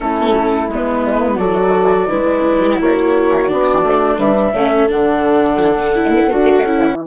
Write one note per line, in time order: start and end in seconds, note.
0.00 0.68 A3
0.00 0.69 C#4
0.00 1.38 E4
0.00 0.69 A4
0.68 1.38 G#3
0.68 1.40 B3
0.74 1.36 B4
1.36 2.07 F#3
1.36 2.08 F#4
1.36 2.07 A4
1.36 2.76 D5
2.08 2.80 G#3
2.08 3.48 E4
2.08 2.79 B4
2.79 3.50 A#3
2.79 4.18 F#4
2.79 3.48 C#5
3.48 3.82 B3
3.48 4.52 D4
3.48 4.18 D5
3.82 4.17 A3
4.18 4.52 G3
4.18 4.53 B4
4.18 4.89 E5
4.53 4.88 A3
4.53 4.88 C#4
4.53 6.95 A4
4.88 6.31 D3
4.88 5.92 D4
4.88 6.95 F#5
5.95 6.30 E4
6.30 6.62 D4
6.30 6.65 F#4
6.62 6.95 C#4
6.62 6.95 E4